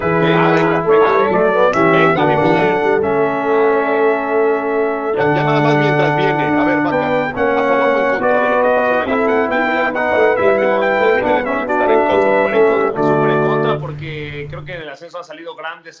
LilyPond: <<
  \new Staff \with { instrumentName = "trumpet" } { \time 4/4 \tempo 4 = 139 b'2 cis''4 d''4 | e''4 fis''2 e''4~ | e''1 | fis''1 |
g''4 fis''2 d''4 | dis''4 e''8 fis''8 g''4 fis''4 | e''8 fis''8 g''4 fis''8 e''8 d''8 e''8~ | e''2 d''2 | }
  \new Staff \with { instrumentName = "horn" } { \time 4/4 gis'2 a'2 | g'4 fis'8 g'8 a'2~ | a'1~ | a'1 |
b'4 cis''2 b'4~ | b'4 a'4 b'2~ | b'2. fis'4 | b'4 a'8 g'8 fis'2 | }
  \new Staff \with { instrumentName = "trombone" } { \time 4/4 e'2. a8 b8 | cis'4 d'2 cis'4~ | cis'1 | d'1~ |
d'4 cis'2 fis'4~ | fis'4 e'2 dis'4 | e'2 d'8 cis'8 d'4~ | d'4 cis'4 a2 | }
  \new Staff \with { instrumentName = "tuba" } { \time 4/4 e2 a8 g8 fis4 | e4 d8 e8 fis8 g8 a4~ | a1 | d2. d'4 |
b4 ais2 b4~ | b4 c'4 b4. a8 | g4. a8 b4. a8 | g4 a4 d2 | }
>>